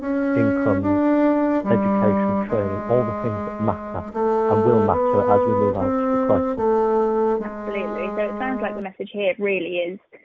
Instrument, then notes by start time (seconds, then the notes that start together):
bassoon
0.00 C#4
0.81 D4
1.63 G3
2.47 G#3
4.13 A3
4.90 B3
5.78 C4
6.56 A3
7.39 G#3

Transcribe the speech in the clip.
incomes, education, training, all the things that matter and will matter as we move out of the crisis. Absolutely. So it sounds like the message here really is